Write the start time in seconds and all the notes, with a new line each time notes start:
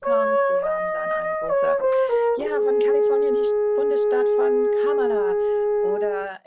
0.02 C#5
0.62 D#5
1.49 C#5
1.80 C5
2.09 A#4
2.40 G#4